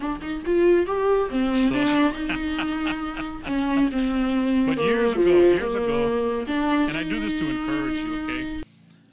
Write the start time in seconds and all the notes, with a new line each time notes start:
0.00 D4
0.21 D#4
0.45 F4
0.86 G4
1.29 C4
1.73 D4
2.12 D#4
3.46 C#4
3.91 C4
4.76 A#3
5.15 F3
5.60 A#3
6.47 D4
6.91 D#4